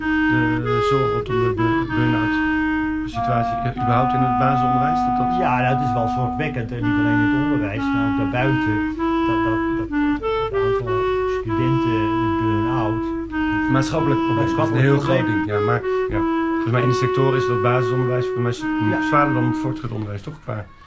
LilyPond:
\new Staff \with { instrumentName = "clarinet" } { \time 4/4 \tempo 4 = 97 dis'4 gis'4 fis'8 e'8 dis'4~ | dis'4 ais4 b2~ | b2. d'4~ | d'8 cis'4 dis'4 e'4. |
d'8 a'8 g'8 fis'4 e'4.~ | e'4. dis'4 e'4. | dis'16 e'16 dis'8 gis'8 fis'8 e'4 fis'4~ | fis'2 dis'2 | }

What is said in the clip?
de zorg rondom de bu- burn-out situatie überhaupt in het basisonderwijs? Dat, dat... Ja, nou, het is wel zorgwekkend. En niet alleen in het onderwijs, maar ook daarbuiten. Dat, dat, dat het aantal studenten met burn-out. Het maatschappelijk probleem. Maatschappelijk dat is een heel probleem. groot ding. Ja, maar ja, volgens mij in de sector is dat basisonderwijs volgens mij Ja. zwaarder dan het voortgezet onderwijs, toch? Qua,